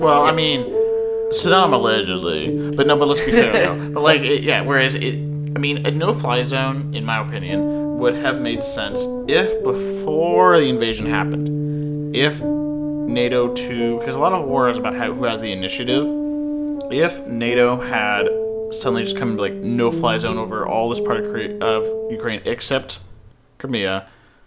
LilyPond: \new Staff \with { instrumentName = "tuba" } { \time 4/4 \tempo 4 = 86 b4 a4 g4 fis8 d8 | a4 d2.~ | d2~ d8. d'4~ d'16~ | d'16 cis'8 b8 a8 g4 a4 d16~ |
d4.~ d16 d'4 cis'8 b8 ais16~ | ais8. b4 cis'4 d'4~ d'16 | cis'4 b4 a4 g4~ | g8 e8 fis4 gis4 a4 | }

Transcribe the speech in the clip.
Well, Yeah. I mean, Saddam allegedly, but no. But let's be fair though. But like, it, yeah. Whereas it, I mean, a no-fly zone, in my opinion, would have made sense if before the invasion happened, if NATO two, because a lot of war is about how, who has the initiative. If NATO had suddenly just come like no-fly zone over all this part of, Korea, of Ukraine except Crimea,